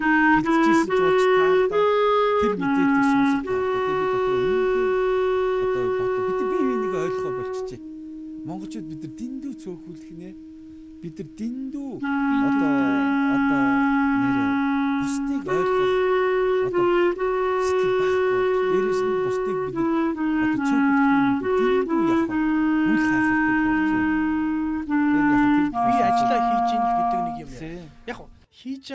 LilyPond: \new Staff \with { instrumentName = "clarinet" } { \time 4/4 \tempo 4 = 70 dis'8 e'8 fis'4 gis'4 cis'4 | fis'1~ | fis'4 dis'2.~ | dis'2 cis'2~ |
cis'2 fis'4. f'8 | fis'2. e'8 dis'8 | cis'4 fis'8 e'8 dis'2~ | dis'4 d'4 ais2 | }